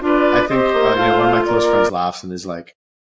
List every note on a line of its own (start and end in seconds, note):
0.00 0.48 D4
0.00 0.48 F4
0.00 0.49 B4
0.00 0.47 D5
0.47 0.73 C4
0.47 0.94 G4
0.47 1.44 C5
0.47 0.95 D#5
0.73 0.97 A#3
0.94 1.45 A3
0.94 1.89 F4
0.94 1.43 F5
1.45 1.89 A#3
1.45 1.89 A#4
1.45 1.89 D5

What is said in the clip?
I think, uh, you know, one of my close friends laughs and is like,